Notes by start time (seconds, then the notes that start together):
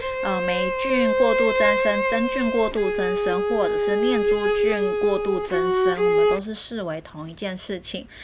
0.00 C5
2.76 G#4
5.51 F#4
5.97 G#4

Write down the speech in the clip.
呃霉菌过度增生、真菌过度增生，或者是念珠菌过度增生，我们都是视为同一件事情。